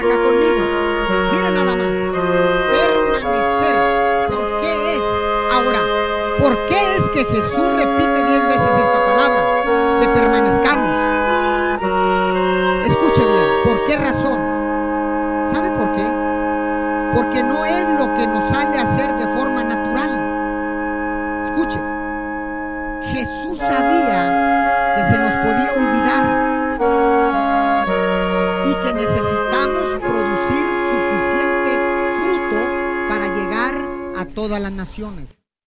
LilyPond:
<<
  \new Staff \with { instrumentName = "flute" } { \time 4/4 \tempo 4 = 56 cis''2 dis''4 f''4 | dis''2. f''4~ | f''4 fis''4 gis''4 ais''4~ | ais''4 gis''2.~ |
gis''1~ | gis''2 f''4. fis''8 | gis''4 fis''8 f''8 dis''2 | cis''1 | }
  \new Staff \with { instrumentName = "oboe" } { \time 4/4 ais'2 c''4 cis''4 | c''2. cis''4~ | cis''2 b'4 ais'8 c''8 | cis''4 c''2.~ |
c''1~ | c''2 gis'2~ | gis'4 cis''2 c''4 | gis'1 | }
  \new Staff \with { instrumentName = "clarinet" } { \time 4/4 f'4 fis'2 gis'4~ | gis'1~ | gis'4 cis'4 dis'8 f'8 fis'4 | g'4 dis'2.~ |
dis'1~ | dis'2 cis'2 | dis'4 cis'4 ais'4 gis'8 fis'8 | f'1 | }
  \new Staff \with { instrumentName = "bassoon" } { \time 4/4 ais8 gis8 fis4 f8 dis8 cis4 | gis2. cis'4 | b4 ais4 gis4 fis4 | dis4 gis2.~ |
gis1~ | gis2 cis4 cis'4 | c'4 ais8 gis8 fis4 gis4 | cis1 | }
>>